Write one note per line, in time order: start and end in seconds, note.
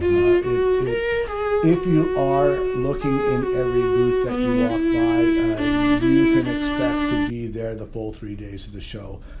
0.01 0.42 F4
0.42 0.85 F#4
0.86 1.27 A#4
1.27 1.70 G#4
1.74 3.00 F#4
3.00 3.42 G#4
3.42 4.27 F#4
4.27 4.69 B3
4.69 5.55 E4
5.58 6.00 D4
6.00 6.43 E4
6.44 7.30 D4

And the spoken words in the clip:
Mm-hmm. Uh, it it if you are looking in every booth that you walk by, uh, you can expect to be there the full three days of the show.